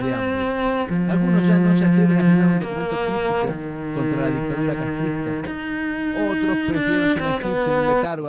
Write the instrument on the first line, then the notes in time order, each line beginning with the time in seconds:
cello
0.00 C4
0.89 F3
2.61 A#3
3.48 D#3
5.46 D#4
6.74 D4
7.19 C4
7.41 B3